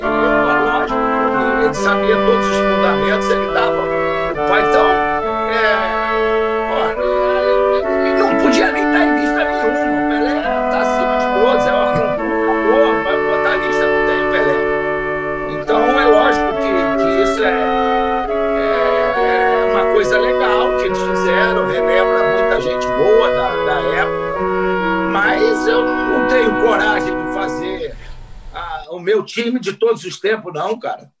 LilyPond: <<
  \new Staff \with { instrumentName = "flute" } { \time 4/4 \tempo 4 = 69 d''4 c''4 d''2 | e''4 fis''4 e''2 | d''4 e''4 fis''2 | e''4 d''4 cis''4 d''4~ |
d''2 fis''4 e''4 | fis''4 e''4 fis''8 e''8 dis''4 | cis''4 e''4 dis''4 cis''4~ | cis''4 b'2. | }
  \new Staff \with { instrumentName = "oboe" } { \time 4/4 f'4 e'8 fis'8 b'2~ | b'8 cis''8 d''4 cis''2 | b'4 a'2. | b'2 a'2~ |
a'2 d''4 cis''8 e''8 | dis''4 cis''2 b'4 | ais'4 cis''4 b'2 | ais'4 fis'2. | }
  \new Staff \with { instrumentName = "clarinet" } { \time 4/4 a8 b8 c'4 g'2~ | g'4 a'2. | fis'8 g'8 fis'8 e'8 d'2 | b2 e'4 fis'4~ |
fis'2 a'4. g'8 | a'4 gis'4 fis'2~ | fis'2. gis'4 | fis'8 e'8 dis'2. | }
  \new Staff \with { instrumentName = "bassoon" } { \time 4/4 d4 a4 g2 | e4 d4 a2 | b4 cis'4 d'2 | gis2 a4 d4~ |
d2 d'4 cis'4 | c'4 cis'8 b8 ais4 b4 | fis4 ais4 b4 e4 | fis4 b,2. | }
>>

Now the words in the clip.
Ele, pô, lógico, pô, ele, ele sabia todos os fundamentos, ele dava o pai. Então, é, Pô, não podia nem estar em lista nenhuma. O Pelé está acima de todos. É o Arconcourt, acabou. Vai botar lista, não tem o Pelé. Então, é lógico que, que isso é, é, é uma coisa legal que eles fizeram, relembra muita gente boa da, da época, mas eu não tenho coragem de fazer a, o meu time de todos os tempos, não, cara.